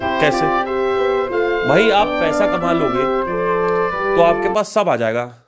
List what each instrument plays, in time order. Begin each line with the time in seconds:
0.00 tuba C4, horn E4, flute G4, oboe C5
0.30 horn F4, oboe D5
0.65 horn G4, flute C5, oboe E5
0.97 tuba B3
1.29 tuba A3, horn F4, oboe F5
1.63 horn E4
1.96 tuba B3, horn D4, flute D5, oboe G5
2.29 oboe F5
2.60 tuba C4, horn E4, oboe E5
2.94 horn G4, flute C5
3.25 tuba F3, horn A4, oboe D5
3.90 tuba G3, horn G4, flute B4
4.24 horn F4, flute A4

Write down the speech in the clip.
कैसे? भाई आप पैसा कमा लोगे तो आपके पास सब आ जाएगा।